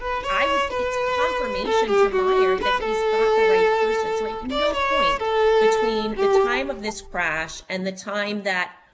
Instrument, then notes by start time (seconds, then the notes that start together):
violin
0.00 B4
0.23 C#5
0.70 B4
1.65 A4
1.87 G4
2.12 F#4
2.61 B4
2.80 A4
4.50 D5
4.73 C#5
5.19 A4
6.16 G4